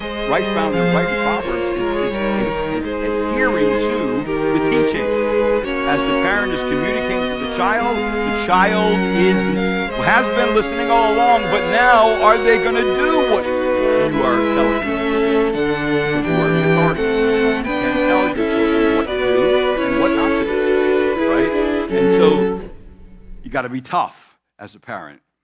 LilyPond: <<
  \new Staff \with { instrumentName = "violin" } { \time 4/4 \tempo 4 = 85 dis''4 f''4 cis''2 | c''2 ais'4 b'4 | cis''4 dis''2 f''4 | fis''4. f''8 dis''4 f''4~ |
f''4 fis''4 dis''4 b'4 | e''2 fis''4 g''4 | fis''4 g''4 e''4 d''4 | cis''4 b'2 a'4 | }
  \new Staff \with { instrumentName = "violin" } { \time 4/4 c''2~ c''8 ais'16 gis'16 ais'4 | gis'2 g'4 gis'4 | fis'2. gis'4 | ais'2 c''4 cis''4~ |
cis''2 b'4 fis'4 | b'4 a'2 g'4 | a'4 b'4 a'4 b'4~ | b'8 a'4. gis'4 a'4 | }
  \new Staff \with { instrumentName = "viola" } { \time 4/4 gis'2 f'4 dis'4~ | dis'1 | cis'4 b2. | cis'2 gis'2~ |
gis'4 fis'2 dis'4 | e'4 cis'4 d'2 | c'4 d'4 e'4 fis'4 | e'4 fis'4 e'8 d'8 cis'4 | }
  \new Staff \with { instrumentName = "cello" } { \time 4/4 gis8 g8 f8 gis8 ais8 gis8 g8 dis8 | gis2 dis4 gis4 | ais4 b4. ais8 gis4 | fis2 gis4 cis'4 |
b4 ais4 b4. a8 | gis4 a4 d4 e4 | a4 b4 cis'4 b4 | cis'4 d'4 e'4 fis4 | }
>>